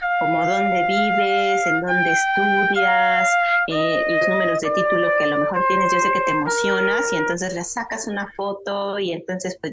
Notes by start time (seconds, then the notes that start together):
0.00 F5
1.87 G5
2.75 F5
3.70 D#5
4.64 D5
5.53 C5
6.46 A#4